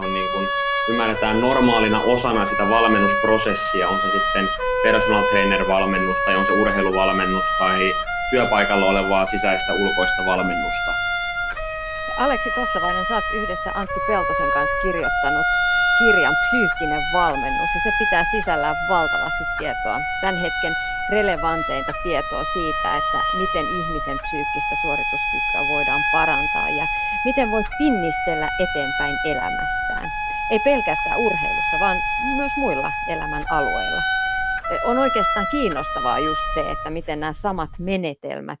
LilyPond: \new Staff \with { instrumentName = "oboe" } { \time 4/4 \tempo 4 = 52 cis''4 b'4 cis''4 dis''4 | b'4 cis''4 dis''4 f''4 | fis''4 f''4 dis''2 | cis''4 f''4. fis''8 gis''4 |
f''4 fis''4. e''8 dis''4~ | dis''4 gis''2. | fis''2 gis''2~ | gis''4 fis''4 e''4 dis''4 | }